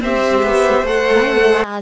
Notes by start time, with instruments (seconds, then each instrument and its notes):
0.00 cello C4, viola G4, violin C5 E5
0.43 cello B3
0.82 cello A3, viola A4, violin F#5